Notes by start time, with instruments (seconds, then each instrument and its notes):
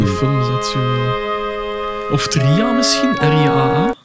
0.00 bassoon G#3, clarinet G#4, oboe C5, flute D#5
2.35 bassoon C#4, oboe C#5, flute E5
3.14 bassoon A#3, clarinet C#4, flute F#5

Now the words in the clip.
een film zet. Zo, eh. Of RIA misschien, RIAA.